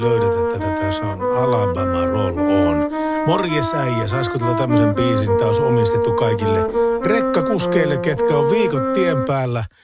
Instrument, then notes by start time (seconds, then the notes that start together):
bassoon
0.00 A#3
0.57 D#4
1.18 B3
1.74 C4
2.35 D4
2.90 D#4
3.47 E4
4.09 F4
4.40 E4
4.68 D4
4.94 C4
5.26 A#3
6.38 A3
6.72 A#3
6.99 C4
7.57 F3
8.16 A#3
8.72 C4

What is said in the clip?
löydetä tätä. Tässä on Alabama Roll On. Morjes äijä, saisiko tätä tämmöisen biisin? Olisi omistettu kaikille rekkakuskeille, ketkä on viikot tien päällä